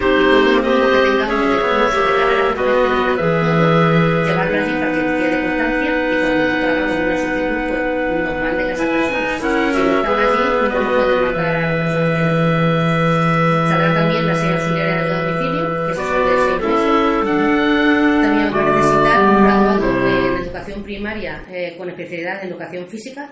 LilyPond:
<<
  \new Staff \with { instrumentName = "oboe" } { \time 4/4 \tempo 4 = 94 c''4 dis''4 e''2 | dis''4 e''2 fis''4~ | fis''1~ | fis''4.~ fis''16 gis''4 fis''8 e''8.~ |
e''8. dis''4 e''2~ e''16~ | e''1~ | e''4 d''4 e''4 fis''4~ | fis''4 d''2 c''4 | }
  \new Staff \with { instrumentName = "clarinet" } { \time 4/4 g'4 c''4 cis''2 | b'1~ | b'1~ | b'2~ b'8. ais'4 b'16~ |
b'1~ | b'1~ | b'2 a'2~ | a'4 fis'4 g'2 | }
  \new Staff \with { instrumentName = "clarinet" } { \time 4/4 dis'4 g'4 gis'4 g'4 | fis'4 gis'2 dis'4~ | dis'1~ | dis'4.~ dis'16 e'8 dis'8 e'8 fis'8 gis'16~ |
gis'8. fis'4 gis'2~ gis'16~ | gis'1~ | gis'4 fis'4 e'4 d'4~ | d'4 a4 b4 e'4 | }
  \new Staff \with { instrumentName = "cello" } { \time 4/4 c'2 cis'8 b8 ais4 | b4 e2 b4~ | b1~ | b4.~ b16 e'8 dis'8 cis'4 b16~ |
b4.~ b16 e2~ e16~ | e1~ | e4 b4 cis'4 d'4~ | d'4 d4 g4 c4 | }
>>